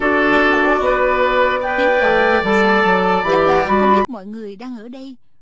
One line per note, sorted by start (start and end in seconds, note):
0.00 0.79 D4
0.00 1.60 F#4
0.00 0.79 A4
0.00 1.61 D5
0.79 2.01 B3
0.79 1.60 B4
1.60 2.43 B4
1.60 4.03 D5
1.60 2.43 G5
2.02 2.42 A3
2.43 2.83 G3
2.43 3.24 A4
2.43 3.22 A5
2.84 3.23 F#3
3.22 3.64 E3
3.22 3.65 G4
3.22 3.43 B5
3.45 3.66 F#5
3.65 4.05 G3
3.65 4.05 F#4
3.65 4.05 B5